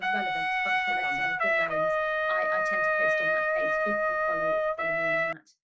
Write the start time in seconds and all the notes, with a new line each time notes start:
0.01 F#5
1.39 E5
1.69 D#5
4.77 E5